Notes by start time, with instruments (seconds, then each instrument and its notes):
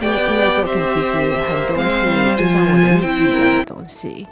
0.00 cello B3, viola G4, violin D5 G5
0.64 cello C4, violin C5 E5
1.44 cello A#3
1.74 cello G#3, viola C4, violin F5
2.06 cello G3
2.37 cello F3, viola F4, violin G#5
3.01 cello C4, viola E4, violin G5
3.32 violin A#4